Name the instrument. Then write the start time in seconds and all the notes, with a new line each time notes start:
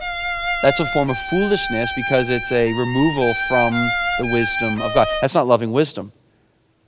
violin
0.00 F5
1.07 G5
2.65 A#5
3.20 G5
3.71 F5
4.22 G5
4.78 D#5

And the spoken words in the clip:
That's a form of foolishness because it's a removal from the wisdom of God. That's not loving wisdom.